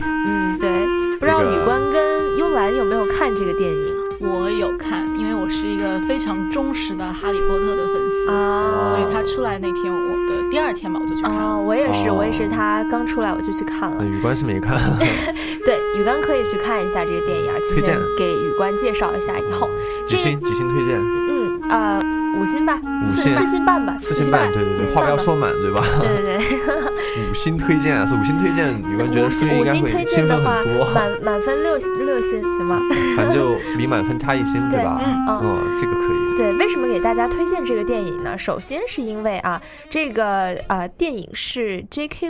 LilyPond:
\new Staff \with { instrumentName = "clarinet" } { \time 4/4 \tempo 4 = 50 dis'8 f'8 g'2~ g'8 f'8 | dis'2 g'2 | f'4 dis'2.~ | dis'4 gis'2.~ |
gis'4 f'4 dis'4 cis'4 | gis'2. cis'4 | dis'4 ais'4 gis'8 fis'8 f'4 | dis'8 cis'8 c'8 f'2~ f'8 | }